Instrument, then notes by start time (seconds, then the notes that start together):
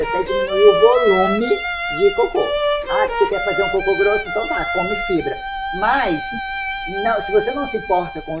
violin
0.02 A#4
0.27 C5
0.47 D5
0.94 E5
1.40 F5
2.35 D5
2.86 C5
3.08 A#4
3.32 F5
3.78 G5
4.25 F5
5.18 G5